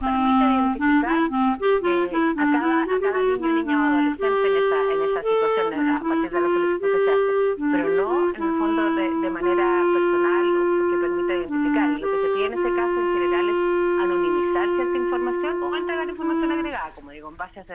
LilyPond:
\new Staff \with { instrumentName = "clarinet" } { \time 4/4 \tempo 4 = 115 c'4. d'8 e'8 c'8 g'8 f'8 | e'8 d'8 e'8 fis'16 g'16 fis'8 e'8 d'4 | g'2 a'4 d'8 e'8 | f'4 g'4. d'8 g'8 f'8 |
e'2 f'2~ | f'2 d'4 g'4 | f'1~ | f'2. e'4 | }